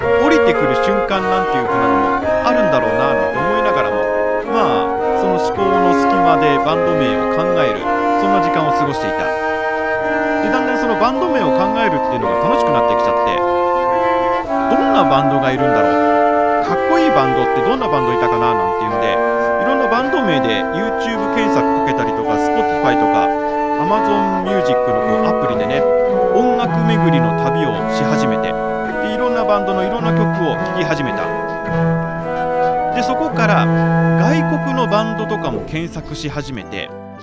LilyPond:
<<
  \new Staff \with { instrumentName = "flute" } { \time 4/4 \tempo 4 = 54 f''4 fis''4 gis''2 | fis''4 f''4 dis''4 f''4 | g''2 a''4 ais''4 | a''4 g''4 f''4 g''4 |
a''4 g''2 a''4 | fis''8 g''8 a''4 dis''4 e''8 fis''8 | gis''4 fis''2 gis''4~ | gis''4 fis''4 gis''2 | }
  \new Staff \with { instrumentName = "horn" } { \time 4/4 cis''8 c''8 ais'4 dis''8 cis''8 c''4 | ais'4 gis'8 ais'8 c''4 ais'4~ | ais'2 c''4 d''4 | c''4 e''4 d''4 c''8 ais'8 |
a'4 d''4 c''8 ais'8 a'4~ | a'2 b'4. a'8 | b'8 gis'8 cis''4 b'2~ | b'1 | }
  \new Staff \with { instrumentName = "trombone" } { \time 4/4 ais'8 gis'8 fis'8 f'8 dis'4 f'8 dis'8 | cis'8 dis'8 f'4 gis'4 f'4 | dis'2. f'4~ | f'4 e'4 a'4 g'4 |
f'2 e'2 | d'4. e'8 fis'4 b4 | e'2 dis'4 e'4~ | e'4. dis'8 e'2 | }
  \new Staff \with { instrumentName = "double bass" } { \time 4/4 ais4 dis'8 cis'8 c'8 ais8 gis4 | ais8 c'8 cis'4 c'4 d'4 | dis'4 d'4 c'4 ais4 | f'8 e'8 cis'4 d'4 e'4 |
f'4 ais4 c'4 cis'4 | d'4. cis'8 b8 a8 gis8 fis8 | e4 a4 b4 e8 fis8 | gis8 e8 b4 e2 | }
>>